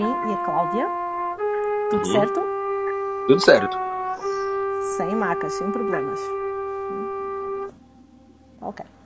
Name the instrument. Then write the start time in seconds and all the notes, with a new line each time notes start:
trombone
0.00 F4
1.38 G#4
2.07 G4
3.48 F#4
4.21 G4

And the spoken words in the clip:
mim e a Cláudia. Tudo Uhum. certo? Tudo certo. Sem macas, sem problemas. Ok.